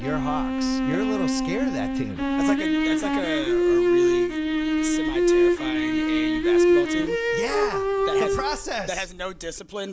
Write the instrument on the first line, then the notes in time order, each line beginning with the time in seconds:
viola
0.00 C4
2.18 C#4
2.57 D#4
3.01 C#4
3.23 D#4
3.45 F4
4.29 D#4
5.13 F4
5.58 D#4
6.43 F4
6.85 D#4
7.07 A#4
7.49 G#4
7.70 G4